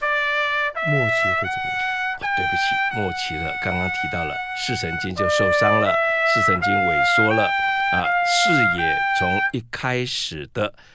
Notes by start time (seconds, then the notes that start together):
0.01 D5
0.75 E5
1.44 F#5
2.21 G5
2.90 F#5
5.16 D5
5.85 E5
6.61 F5
7.29 G5
8.04 F5
8.77 G5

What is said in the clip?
末期会怎么样？哦，对不起，末期了。刚刚提到了视神经就受伤了，视神经萎缩了啊，视野从一开始的。